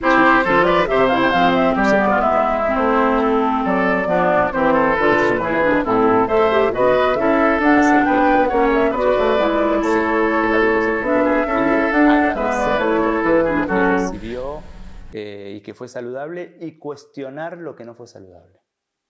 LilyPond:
<<
  \new Staff \with { instrumentName = "flute" } { \time 4/4 \tempo 4 = 136 c''4. d''8 e''8 f''16 g''16 f''8 e''8 | d''4 e''4~ e''16 c''4 a'8.~ | a'16 d''2 c''4 b'8.~ | b'4~ b'16 a'4 e''4 dis''8.~ |
dis''16 e''4 fis''4 g''4 fis''8 e''16~ | e''16 d''2 cis''4.~ cis''16~ | cis''4 e''2 fis''4 | e''8 d''8 cis''4 b'4 a'4 | }
  \new Staff \with { instrumentName = "oboe" } { \time 4/4 g'4 a'8 b'8 c''2 | g'8. f'16 e'2.~ | e'16 a'4 d'4 g'8 a'4~ a'16~ | a'16 gis'4 e'4 c''4 b'8.~ |
b'16 a'2 b'4 cis''8.~ | cis''16 b'2 a'4.~ a'16~ | a'4. gis'8 a'2 | b'4. a'4 gis'8 fis'4 | }
  \new Staff \with { instrumentName = "clarinet" } { \time 4/4 e'4 f'4 g'8 e'8 c'4~ | c'8 b4. c'2~ | c'4~ c'16 b4 c'4 f'8.~ | f'16 e'8 d'8 c'4 a'8 g'8 fis'8.~ |
fis'16 e'4 d'2 cis'8.~ | cis'16 fis'4 e'2~ e'8.~ | e'4 d'4 e'4 d'4 | b4 e'4. d'8 cis'4 | }
  \new Staff \with { instrumentName = "bassoon" } { \time 4/4 c'4 f4 c4 f4 | g4 gis4~ gis16 a4.~ a16~ | a16 fis4 f4 e4 d8.~ | d16 e4 a,4 a4 b8.~ |
b16 cis'4 d'4 b4 ais8.~ | ais16 b8 a8 gis4 a4.~ a16~ | a4 b4 cis'4 d'4 | gis4 a4 e4 fis4 | }
>>